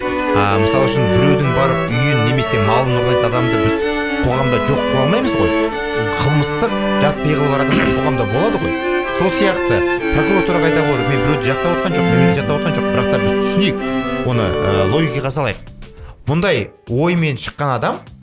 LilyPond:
<<
  \new Staff \with { instrumentName = "violin" } { \time 4/4 \tempo 4 = 126 b'4 cis''4 d''4 e''4 | fis''4 e''4 d''4 e''4 | fis''4 e''4 d''4 cis''4 | fis''2 d''4 e''4~ |
e''4 g''2. | a''4 g''4 f''2 | e''4 f''4 d''2~ | d''4 e''4 d''2 | }
  \new Staff \with { instrumentName = "violin" } { \time 4/4 fis'8 gis'8 a'2 b'8 cis''8 | d''4 cis''4 b'4 a'4~ | a'4 b'2 a'4~ | a'2 b'4 g'4~ |
g'2 c''2~ | c''4 a'2 g'4~ | g'4 a'4 g'2~ | g'2 fis'2 | }
  \new Staff \with { instrumentName = "viola" } { \time 4/4 d'4 e'4 fis'4 g'4 | a'4. g'8 fis'4 e'4 | d'8 cis'8 b2 e'4 | d'2. c'4~ |
c'4. d'8 e'8 f'8 g'8 e'8 | f'4 e'4 d'2 | c'2 b2~ | b4 c'8 b8 a2 | }
  \new Staff \with { instrumentName = "cello" } { \time 4/4 b4 a8 g8 fis4 e4 | d4 a4 b4 cis'4 | d'4 gis2 a4 | d'4 d4 g4 c'4~ |
c'2~ c'8 d'8 e'8 c'8 | f'4 cis'4 d'4 b4 | c'4 f4 g2~ | g4 c4 d2 | }
>>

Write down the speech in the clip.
А, мысалы үшін біреудің барып үйін немесе малын ұрлайтын адамды біз қоғамда жоқ қыла алмаймыз ғой. Қылмыстық жат пиғылы бар адамдар қоғамда болады ғой. Сол сияқты прокуратура қайда болады? Мен біреуді жақтап отқан жоқ мемлекет жақтап отқан жоқ бірақ та біз түсінейік оны ә, логикаға салайық. Бұндай оймен шыққан адам